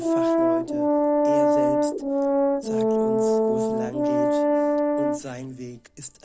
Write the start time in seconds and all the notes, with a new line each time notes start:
0.00 E4
0.68 D4
1.99 C#4
2.63 A3
3.92 D4